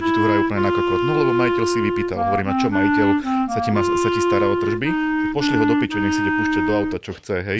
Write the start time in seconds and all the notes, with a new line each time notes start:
0.00 E4
0.53 F4
2.14 A#3
2.44 C4
2.69 D4
3.22 C4
3.47 A#3
3.73 F4
4.81 D#4
5.36 D4
5.87 D#4